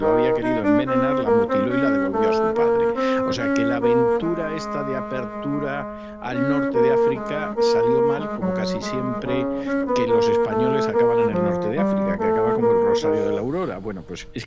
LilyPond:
\new Staff \with { instrumentName = "bassoon" } { \time 4/4 \tempo 4 = 143 dis4 dis'8 d'8 c'4 ais8 c'8 | cis'4 a4 ais4 c'4 | cis'4 ais4 gis2~ | gis2. cis'4 |
ais4 gis4 ais4. gis8 | fis4 gis4 cis4 cis'8 b8 | ais4 a4 ais4 f4 | g4 a4 ais4 dis4 | }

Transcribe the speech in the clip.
lo había querido envenenar la mutiló y la devolvió a su padre. O sea que la aventura esta de apertura al norte de África salió mal, como casi siempre que los españoles acaban en el norte de África, que acaba como el Rosario de la Aurora. Bueno, pues es